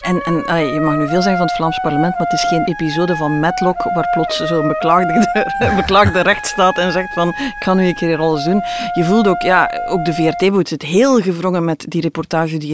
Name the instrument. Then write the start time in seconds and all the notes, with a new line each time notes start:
flute
0.01 C#5
0.57 D#5
1.07 F5
1.62 F#5
2.15 F5
2.68 G#5
3.46 F#5
3.75 F5
4.27 D#5
4.80 F5
5.33 G5
5.91 G#5
8.31 F5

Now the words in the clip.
En, en je mag nu veel zeggen van het Vlaams parlement, maar het is geen episode van Matlock waar plots zo'n beklaagde, beklaagde recht staat en zegt van ik ga nu een keer alles doen. Je voelt ook, ja, ook de VRT moet het heel gevrongen met die reportage die